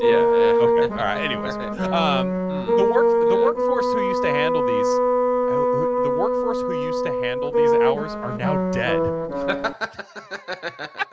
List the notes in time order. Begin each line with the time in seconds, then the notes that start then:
0.00 A#3
0.88 G#3
1.77 F#3
2.66 A#3
3.54 B3
7.52 A#3
7.94 G#3
8.41 F#3
8.83 E3
9.27 C#3